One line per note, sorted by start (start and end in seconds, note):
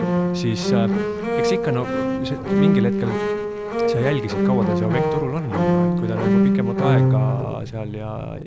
0.00 0.62 F3
0.62 0.93 G3
0.94 1.23 G#3
1.23 1.82 A#3
1.82 2.44 C4
2.47 3.08 G3
3.10 3.71 G#3
3.71 4.00 A#3
4.00 4.31 G#3
4.33 4.63 G3
4.63 4.91 F3
4.91 5.53 D#3
5.56 6.18 F3
6.21 6.79 G3
6.79 7.41 C3